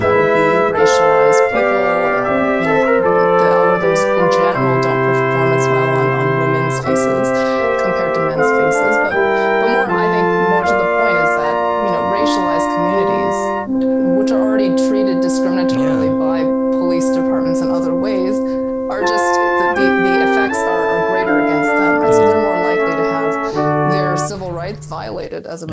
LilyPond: <<
  \new Staff \with { instrumentName = "trumpet" } { \time 4/4 \tempo 4 = 79 e''4 f''2 e''4 | d''2 c''2~ | c''4 e''2 f''4 | g''4 a''4 f''4 ais''4~ |
ais''2 g''2~ | g''1~ | g''4 a''4 g''4 a''4 | f''4 e''2 d''4 | }
  \new Staff \with { instrumentName = "horn" } { \time 4/4 b'4 c''4 d''4. c''8~ | c''4 b'4 g'2~ | g'4 c''2. | ais'4 a'4 d''2~ |
d''2 c''2~ | c''1~ | c''2~ c''8 ais'8 a'4~ | a'1 | }
  \new Staff \with { instrumentName = "trombone" } { \time 4/4 e'4 a'4 g'4. a'16 ais'16 | a'4 g'8 f'8 e'2~ | e'4 g'2 c'8 d'8 | e'4 f'2.~ |
f'2 e'2~ | e'1~ | e'4 f'4 g'4 e'4~ | e'8 d'4. cis'4 fis'4 | }
  \new Staff \with { instrumentName = "tuba" } { \time 4/4 gis4 a4 b4 c'4 | f4 g4 c2~ | c4 c'4 ais4 a4 | g4 f4 ais2 |
d'4 g4 c'2~ | c'1~ | c'4 f'4 c'4 cis'4 | d'4 a2 d4 | }
>>